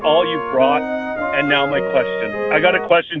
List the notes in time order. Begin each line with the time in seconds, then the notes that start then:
0.00 A#3 F4 A#4 C#5
0.56 C4 D#4 F#5
0.85 D#5
1.16 C#4 F4 F5
1.46 G#4 C#5
1.72 F#3 A#4 D#5
2.31 G#3 G#4 C5
2.60 F#4 A#4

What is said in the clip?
all you've brought. And now my question. I got a question